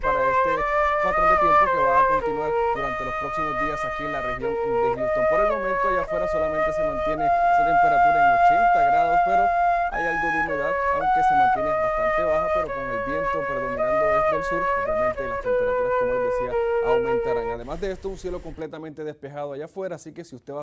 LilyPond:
\new Staff \with { instrumentName = "flute" } { \time 4/4 \tempo 4 = 109 c''4 d''4 dis''8 d''8 c''4 | ais'4 dis''2. | ais'4 dis''4 cis''4 dis''4~ | dis''4 f''2.~ |
f''2 gis''4 cis''4 | fis''4 dis''2 cis''4~ | cis''4 dis''4 cis''4 dis''8 cis''8 | b'2 ais'2 | }